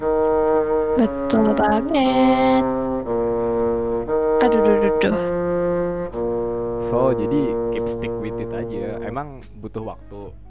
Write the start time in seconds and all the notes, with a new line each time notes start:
0.00 D#3
1.00 C#3
2.03 C3
3.04 A#2
4.06 D#3
5.08 F3
6.10 A#2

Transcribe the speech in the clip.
Betul banget. Aduh, duh, duh, duh. So jadi keep stick with it aja. Emang butuh waktu.